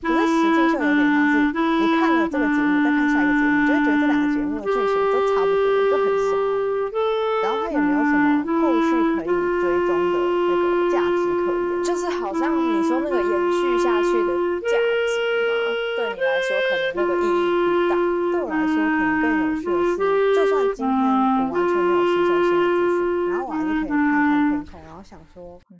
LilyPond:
\new Staff \with { instrumentName = "clarinet" } { \time 4/4 \tempo 4 = 78 e'4 d'4 e'4 d'4~ | d'2 g'2~ | g'4 a'4 d'4 e'4 | f'1 |
e'4 f'2 ais'4~ | ais'4 c''4 f'2 | dis'4. f'8 g'4 c'4 | f'2~ f'8 dis'8 d'4 | }